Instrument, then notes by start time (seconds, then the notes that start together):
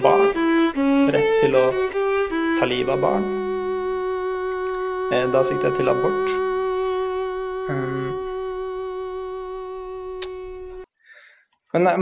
violin
0.00 G4
0.35 E4
0.75 C#4
1.12 A4
1.53 G4
1.71 F#4
1.92 G4
2.30 E4
2.71 F#4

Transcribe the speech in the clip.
barn. Rett til å ta livet av barn. Eh, da sikter jeg til abort. Um, men